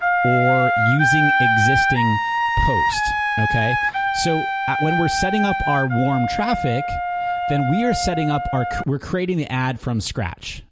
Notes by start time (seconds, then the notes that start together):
0.00 F5
0.98 G5
1.95 A#5
2.92 G#5
3.93 G5
5.89 F5